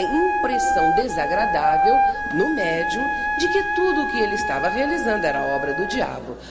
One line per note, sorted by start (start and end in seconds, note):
0.00 0.50 G#5
0.50 1.03 G5
1.07 1.60 G#5
1.61 2.12 G5
2.12 6.06 G#5